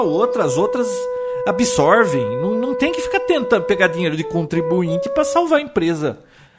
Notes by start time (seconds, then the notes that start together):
0.00 B4
4.20 A4
4.53 B4
4.84 C#5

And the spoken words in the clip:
outras, as outras absorvem. Não, não tem que ficar tentando pegar dinheiro de contribuinte para salvar a empresa